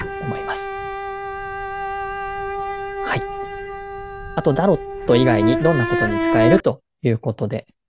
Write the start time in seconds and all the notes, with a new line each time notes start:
0.00 G4
5.09 E4
5.61 F4
6.08 E4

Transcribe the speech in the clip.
思います。はい。あと、ダロット以外にどんなことに使えるということで、